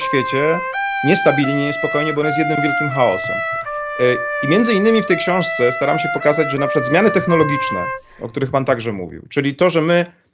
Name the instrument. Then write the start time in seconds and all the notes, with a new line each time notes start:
trumpet
0.00 C5
0.73 G5
1.43 E5
2.22 F5
2.90 E5
3.65 D5
5.09 E5
5.82 F5
6.19 E5
6.57 D5
7.28 C5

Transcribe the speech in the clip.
świecie niestabilnie, niespokojnie, bo on jest jednym wielkim chaosem. E, I między innymi w tej książce staram się pokazać, że na przykład zmiany technologiczne, o których Pan także mówił, czyli to, że my